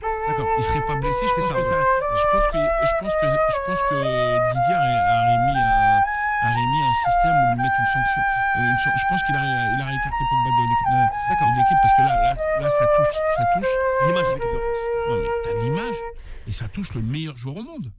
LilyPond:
\new Staff \with { instrumentName = "flute" } { \time 4/4 \tempo 4 = 119 a'2 b'4 c''4 | d''4 e''4 dis''4 cis''4 | dis''4 f''2 g''4 | gis''4 ais''4 f''4 g''4~ |
g''2.~ g''8 gis''8 | ais''4. g''8 gis''4 g''4 | f''8 dis''8 d''4 dis''8 f''8 c''4~ | c''8 ais'2.~ ais'8 | }